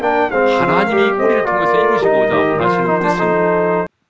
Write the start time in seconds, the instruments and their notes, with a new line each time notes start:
0.00 tuba A#3, trombone D4, horn A#4, trumpet G5
0.30 tuba G#3, trombone C4, horn C5, trumpet F5
0.58 tuba F3, horn G#4
0.84 horn A#4
0.91 tuba G3, trombone G4
1.17 tuba A3, horn C5, trumpet D#5
1.45 tuba A#3, trombone F4, horn A#4, trumpet D5
1.72 tuba A3
2.00 tuba G3, trombone D#4, trumpet D#5
2.28 tuba D#3, trombone G4
2.59 tuba F3, trombone F4, trumpet C5
2.86 trombone D#4
3.02 trombone D4
3.17 trombone D#4, horn A4